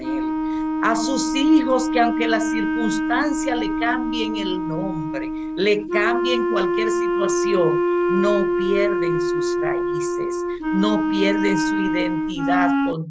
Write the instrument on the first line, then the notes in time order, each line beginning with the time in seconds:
clarinet
0.00 D#4
5.88 F4
10.59 D#4
12.34 C#4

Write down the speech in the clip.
Él a sus hijos que aunque la circunstancia le cambien el nombre, le cambien cualquier situación, no pierden sus raíces, no pierden su identidad con